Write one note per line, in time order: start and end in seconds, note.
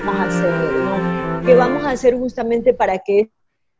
0.00 0.25 G3
0.00 0.49 D4
0.00 1.41 G4
0.00 0.94 A#4
0.25 0.46 F3
0.46 0.68 E3
0.46 1.41 C4
0.68 0.92 C3
0.94 1.18 F3
0.94 1.41 A4
1.21 1.43 E3
1.41 1.65 F3
1.41 1.88 A3
1.41 1.89 F4
1.41 1.92 D5
1.65 1.88 D3